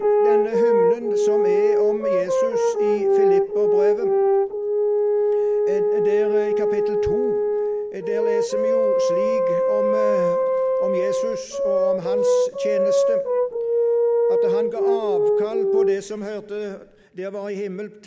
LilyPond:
\new Staff \with { instrumentName = "horn" } { \time 4/4 \tempo 4 = 120 gis'4 ais'4 gis'2 | cis''8 c''8 ais'8 gis'8 g'4 gis'4 | g'4 gis'2.~ | gis'1 |
ais'4 c''2.~ | c''2. cis''4 | b'4 cis''4. b'8 ais'4~ | ais'4. g'8 gis'4 g'4 | }